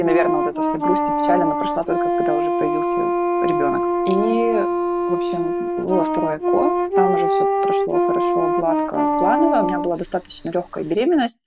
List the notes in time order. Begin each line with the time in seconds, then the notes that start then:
0.00 F4
0.52 D#4
0.77 D4
1.82 F4
5.85 D#4
6.37 F4
6.88 G4
7.86 F4
8.63 D#4
8.91 D4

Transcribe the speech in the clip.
И, наверное, вот эта вся грусть и печаль, она прошла только когда уже появился ребенок. И в общем, было второе ЭКО, там уже все прошло хорошо, гладко, планово. У меня была достаточно легкая беременность.